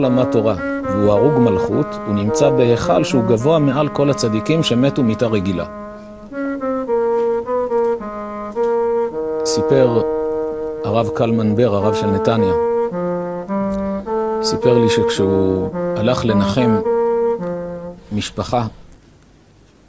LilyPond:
\new Staff \with { instrumentName = "bassoon" } { \time 4/4 \tempo 4 = 107 cis4 cis'8 c'8 ais4 gis4 | dis4 f8 fis8 gis2~ | gis2.~ gis16 cis'8 c'16~ | c'16 ais4 b8 ais8 gis4 ais8.~ |
ais16 dis2.~ dis8.~ | dis4 a4 ais4 f4 | g4 a4 ais4 dis4 | f4 g8 a8 ais4 f4 | }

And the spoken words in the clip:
למד תורה, והוא הרוג מלכות, הוא נמצא בהיכל שהוא גבוה מעל כל הצדיקים שמתו מיתה רגילה. סיפר הרב קלמן בר, הרב של נתניה, סיפר לי שכשהוא הלך לנחם משפחה,